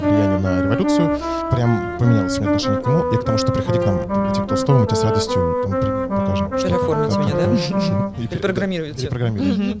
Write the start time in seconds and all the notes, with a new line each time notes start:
0.00 D4
0.42 C#4
0.81 D4
1.20 E4
1.62 F4
2.01 C#4
2.44 D4
2.61 C4
2.82 B3
3.24 C4
3.65 F3
4.08 G3
4.46 C4
4.67 B3
4.86 A3
5.26 B3
5.70 C4
6.08 G3
6.50 C4
6.69 B3
6.90 A3
7.09 G3
7.29 F3
7.70 G3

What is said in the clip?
влиянию на революцию. Прям поменялось у меня отношение к нему. И к тому, что приходи к нам в библиотеку Толстого, мы тебя с радостью там примем, покажем. Переоформите меня, да? Перепрограммируете. Перепрограммируете.